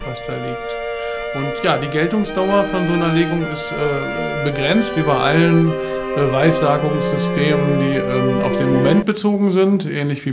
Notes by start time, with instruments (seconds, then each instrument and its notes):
0.00 cello A#3, viola A#4, violin D5 F5
2.25 cello D#4, violin D#5 G5
3.39 cello A#3, violin D5 F5
4.51 cello B3, viola G4, violin G5
5.63 cello C4, violin C5 D#5
6.78 cello F3, viola G#4, violin D5
7.91 cello G3, viola G4, violin B4
8.46 viola F4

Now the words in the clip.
was da liegt. Und ja, die Geltungsdauer von so einer Legung ist äh, begrenzt, wie bei allen äh, Weissagungssystemen, die ähm, auf den Moment bezogen sind, ähnlich wie